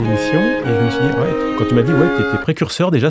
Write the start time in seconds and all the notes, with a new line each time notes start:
0.00 G#3 D#4 C5 G#5
0.62 A#3 C#4 A#4 F#5
1.23 C4 D#4 D#5
1.53 G#4
1.84 C#4 F4 F5
2.13 G#4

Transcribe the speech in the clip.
l'émission. Et je me suis dit, ouais, quand tu m'as dit, ouais, tu étais précurseur déjà